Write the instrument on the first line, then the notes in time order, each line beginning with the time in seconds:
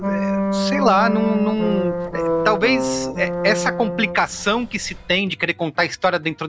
bassoon
0.00 G3
1.58 F3
2.11 E3
2.60 C3
3.14 F3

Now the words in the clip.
é, Sei lá, não. não é, talvez é, essa complicação que se tem de querer contar a história dentro